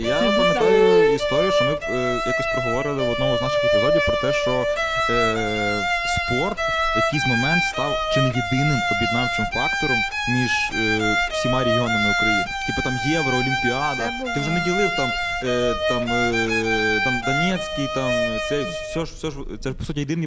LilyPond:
\new Staff \with { instrumentName = "violin" } { \time 4/4 \tempo 4 = 101 d''4 a'4 d''4 e''4~ | e''4 d''2. | e''4 f''2 e''4 | g''4 dis''4 f''2 |
g''4 gis''4 g''8 f''8 dis''4 | f''4 g''2. | f''2 dis''4 f''8 g''16 gis''16 | g''4 f''8 dis''2~ dis''8 | }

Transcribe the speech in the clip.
я пам'ятаю історію, що ми е, якось проговорили в одному з наших епізодів про те, що е, спорт в якийсь момент став чи не єдиним об'єднавчим фактором між е, всіма регіонами України. Типу там Євро, Олімпіада. Було- Ти вже не ділив там, е, там е, Донецький, там це все ж все ж це ж по суті єдиний